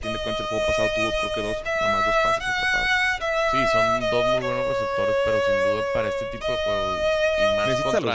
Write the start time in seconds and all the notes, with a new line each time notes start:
0.03 D#5
1.65 E5
2.40 F#5
3.20 E5
4.00 D#5
4.41 C#5
6.40 D#5